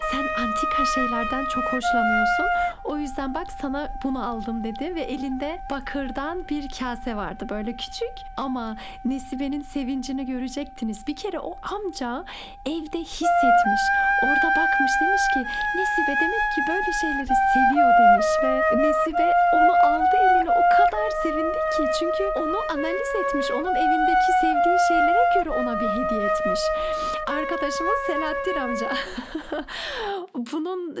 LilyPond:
\new Staff \with { instrumentName = "flute" } { \time 4/4 \tempo 4 = 66 dis''2 f''4 g''4~ | g''1~ | g''1~ | g''2~ g''8 f''8 g''4~ |
g''4 gis''2 g''8 f''8 | dis''4 f''4 fis''8 f''8 dis''4~ | dis''4 cis''4 fis''4 f''4 | dis''2 cis''2 | }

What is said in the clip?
sen antika şeylerden çok hoşlanıyorsun. O yüzden bak sana bunu aldım dedi ve elinde bakırdan bir kase vardı böyle küçük ama Nesibe'nin sevincini görecektiniz. Bir kere o amca evde hissetmiş. Orada bakmış demiş ki Nesibe demek ki böyle şeyleri seviyor demiş ve Nesibe onu aldı eline o kadar sevindi ki çünkü onu analiz etmiş. Onun evindeki sevdiği şeylere göre ona bir hediye etmiş. Arkadaşımız Selahattin amca. Bunun